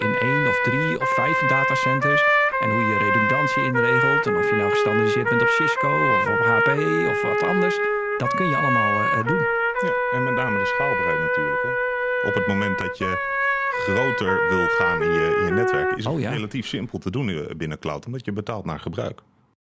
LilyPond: \new Staff \with { instrumentName = "trumpet" } { \time 4/4 \tempo 4 = 120 b'2 c''2 | d''4 c''2~ c''8 ais'8~ | ais'8 gis'2 ais'4 c''8~ | c''8 ais'4 gis'2~ gis'8~ |
gis'8 cis''2 ais'4 b'8~ | b'1~ | b'2 cis''4. b'8~ | b'8 ais'4. gis'4 fis'4 | }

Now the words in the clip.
In één of drie of vijf datacenters. En hoe je redundantie inregelt. En of je nou gestandardiseerd bent op Cisco of op HP of wat anders. Dat kun je allemaal uh, doen. Ja, en met name de schaalbaarheid natuurlijk. Hè? Op het moment dat je groter wil gaan in je, in je netwerk, is het oh, ja. relatief simpel te doen binnen cloud, omdat je betaalt naar gebruik.